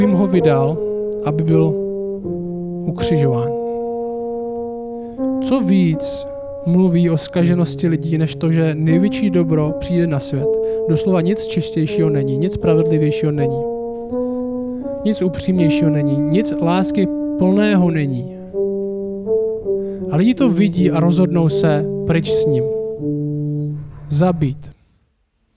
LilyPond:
\new Staff \with { instrumentName = "tuba" } { \time 4/4 \tempo 4 = 81 c'8 ais8 gis4 g4 f4 | ais2. c'4 | cis'2 cis2 | c'4 cis'4 a2 |
gis4 a4 ais4 b4 | cis'4 d'2. | fis4 g4 a8 g8 fis8 e8 | d4 g4 a4 d4 | }